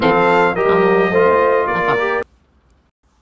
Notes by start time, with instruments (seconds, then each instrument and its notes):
0.00 tuba F3, trombone C4, horn A4, trumpet F5
0.53 tuba G3, trombone G4, horn A#4, trumpet D#5
1.09 tuba A3, trombone F4, horn C5
1.66 tuba A#3, horn A#4, trumpet D5
1.98 trombone G4